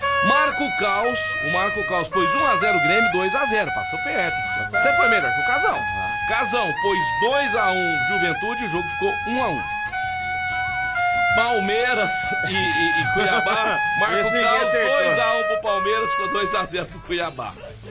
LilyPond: \new Staff \with { instrumentName = "trumpet" } { \time 4/4 \tempo 4 = 115 cis''4 fis''4 dis''2 | cis''4 f''4 gis''4 fis''4~ | fis''4 f''4 fis''4 gis''4~ | gis''4 ais''4 gis''8 fis''4. |
gis''2. fis''4~ | fis''4 f''4 fis''2 | gis''4 fis''4 gis''4 e''4 | dis''2 cis''2 | }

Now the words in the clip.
Marco Caos, o Marco Caos pôs 1 a 0 Grêmio, 2 a 0 passou perto. Você foi melhor que o Casão. Casão pôs 2 a 1 Juventude, o jogo ficou 1 a 1 Palmeiras e, e- e Cuiabá. Marco Caos acertou. 2x1 pro Palmeiras, ficou 2x0 pro Cuiabá.